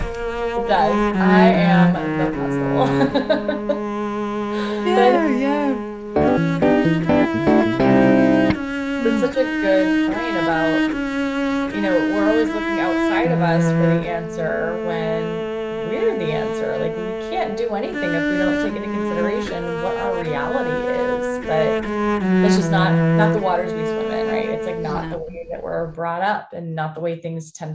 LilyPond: \new Staff \with { instrumentName = "cello" } { \time 4/4 \tempo 4 = 77 ais4 gis8 fis8 f8 dis8 cis4 | gis1 | cis'8 dis'8 e'4 dis'4 cis'4 | dis'4 e'8 dis'8 cis'4 dis'4 |
e'4 e4 a2~ | a2. d'4 | gis4 ais4 b4. a8 | gis8 fis8 e4 a2 | }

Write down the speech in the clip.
It does. I am the puzzle. yeah, yeah. That's hmm. such a good point about, you know, we're always looking outside of us for the answer when we're the answer. Like we can't do anything if we don't take into consideration what our reality is. But that's just mm-hmm. not not the waters we swim in, right? It's like not the way that we're brought up and not the way things tend